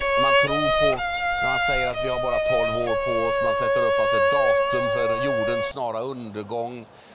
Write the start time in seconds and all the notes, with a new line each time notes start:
0.00 C#5
0.47 D#5
0.97 F5
1.93 D#5
2.86 C#5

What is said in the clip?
När man tror på, när man säger att vi har bara 12 år på oss, man sätter upp alltså ett datum för jordens snara undergång.